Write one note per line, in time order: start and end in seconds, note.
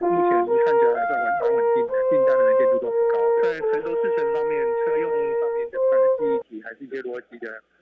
0.01 0.47 F4
0.47 0.94 A#4
0.94 1.40 F5
1.40 1.88 A#4
1.89 2.82 C5
2.82 3.54 A#4
3.59 3.81 A4
3.81 5.71 A#4
5.73 6.18 C5
6.18 6.42 A#4